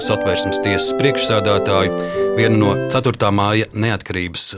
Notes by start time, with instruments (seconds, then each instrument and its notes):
0.00 tuba B3, horn D4, clarinet G5
0.06 horn D5
0.45 horn G4
0.64 clarinet F5
0.86 tuba C4, horn C4, clarinet E5
1.05 tuba B3
1.26 tuba A3, horn A4
1.51 tuba G3
1.70 tuba F3, clarinet D5
2.11 tuba G3, horn B3 G4
2.58 tuba C3, horn E4, clarinet C5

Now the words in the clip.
satversmes tiesas priekšsēdētāju, vienu no 4. māja neatkarības